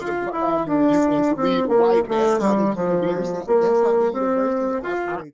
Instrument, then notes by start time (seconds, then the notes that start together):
bassoon
0.00 F4
0.32 E4
0.67 D4
1.36 C4
1.68 A#3
2.08 A3
2.40 G3
2.75 F3
3.46 A#3
4.12 C4
4.82 F4